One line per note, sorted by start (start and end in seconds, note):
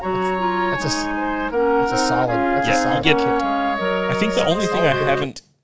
0.00 0.78 F#3
0.00 0.38 F#4
0.00 1.13 C#5
0.00 0.75 A#5
0.38 0.75 F4
0.75 1.50 G#3
0.75 1.52 D#4
0.75 1.50 G#5
1.17 1.51 C5
1.50 1.88 A#3
1.50 1.88 C#4
1.50 2.26 A#4
1.50 2.26 F#5
1.88 2.26 C4
1.88 2.25 D#4
2.26 2.64 C#4
2.26 2.61 F4
2.26 3.01 G#4
2.26 3.01 F5
2.61 3.04 C4
2.61 2.99 D#4
3.02 3.41 A#3
3.02 3.78 C#4
3.02 4.49 C#5
3.02 3.38 F#5
3.38 3.79 G#3
3.38 3.75 F5
3.75 4.49 F#3
3.75 4.53 A#4
3.75 5.25 D#5
4.49 5.24 G#3
4.49 4.88 G#4
4.49 5.24 C5
4.88 5.25 F#4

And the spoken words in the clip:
That's that's a that's a solid that's Yeah, a solid get- kit. I think the only thing I haven't